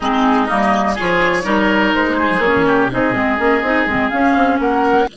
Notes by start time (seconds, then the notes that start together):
0.00 G#3 C4 D#4 G#4
0.47 G3 A#3 D#5
0.94 F4 G#4 C#5
1.01 F3
1.43 G3 D#4 A#4
1.95 G#3 C5
2.17 G#4
2.38 A#3 C#5
2.46 C#4
2.66 G4
2.91 C4 D#4 G#4 D#5
3.13 G#3 C4
3.37 A#3 C#4
3.62 C4 D#4
3.85 G#3 C4
4.09 C#4 F5
4.35 C4
4.59 A#3 A#4 F#5